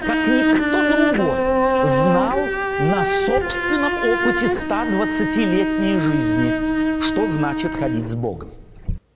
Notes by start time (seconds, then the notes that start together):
0.00 D#4
0.58 D4
1.17 C4
2.31 G4
3.41 F4
4.58 D#4